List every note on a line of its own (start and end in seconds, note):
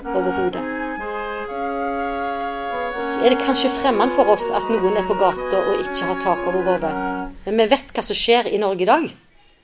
0.00 0.50 A#3
0.00 0.48 C#4
0.00 0.51 A#4
0.00 0.51 F#5
0.50 0.97 C4
0.50 0.99 D#4
0.50 0.99 G#4
0.50 1.47 G#5
0.97 1.45 G#3
0.97 2.93 G#4
0.97 1.48 C5
1.47 2.70 C#4
1.47 4.62 C#5
1.47 2.90 F5
2.70 2.93 B3
2.90 3.90 A#3
2.90 3.88 C#4
2.90 3.87 F#5
3.88 4.38 B3
3.88 4.36 F4
3.88 4.38 G#5
4.38 4.61 A#3
4.38 6.31 F#4
4.38 5.35 A#5
4.61 4.85 G#3
4.61 4.82 B4
4.82 5.33 F#3
4.82 5.06 C#5
5.10 5.34 A#4
5.33 5.82 B3
5.33 5.84 D#5
5.33 6.80 G#5
5.84 6.32 C#4
5.84 6.57 C#5
6.31 6.80 C#3
6.31 6.79 F4
6.58 6.80 B4
6.80 7.28 F#3
6.80 7.31 C#4
6.80 7.28 A#4
6.80 7.29 F#5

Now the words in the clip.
over hodet. Så er det kanskje fremmed for oss at noen er på gata og ikke har tak over hodet. Men vi vet hva som skjer i Norge i dag.